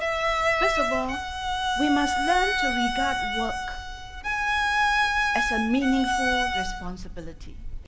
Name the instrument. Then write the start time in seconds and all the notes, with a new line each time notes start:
violin
0.00 E5
1.08 F#5
4.23 G#5
5.80 F#5